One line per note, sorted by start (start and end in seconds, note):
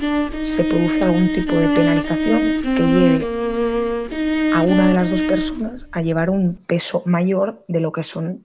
0.00 0.29 D4
0.33 1.46 D#4
1.46 2.04 D4
2.04 2.62 D#4
2.63 3.20 C4
3.20 4.08 A#3
4.11 4.67 D#4
4.67 4.96 D4
4.99 5.58 D#4